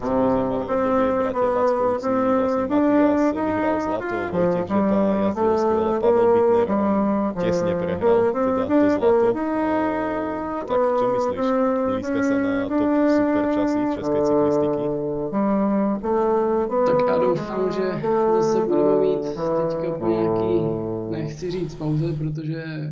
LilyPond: \new Staff \with { instrumentName = "bassoon" } { \time 4/4 \tempo 4 = 90 c4 c'4 b4 c'4 | d'4 dis'4 f'8 f8 g4 | a4 ais4 g4 f4 | ais8 c'8 d'8 ais8 dis'2 |
b4 c'4 cis'4 d'4~ | d'4 d2 g4 | a4 b4 gis4 a4 | d4 e4 a,2 | }